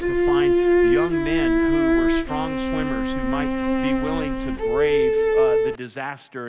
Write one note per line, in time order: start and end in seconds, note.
0.00 1.10 F4
1.10 2.26 E4
2.26 4.57 C4
4.58 5.74 A4